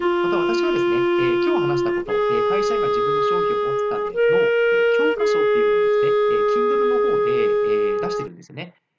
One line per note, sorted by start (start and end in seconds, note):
0.00 2.05 F4
2.05 4.12 G#4
4.13 5.16 A#4
5.16 8.27 G#4